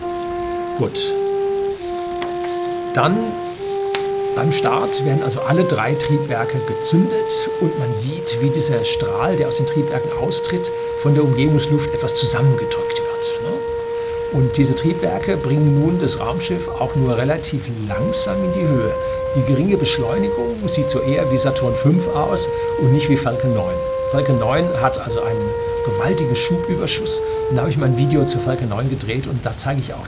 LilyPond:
\new Staff \with { instrumentName = "horn" } { \time 4/4 \tempo 4 = 67 f'4 g'4 f'2 | g'2 c''8 ais'8 a'4~ | a'4 ais'2.~ | ais'1~ |
ais'1 | c''2 ais'4 c''4~ | c''8 ais'4. c''2 | ais'2 a'4 f'4 | }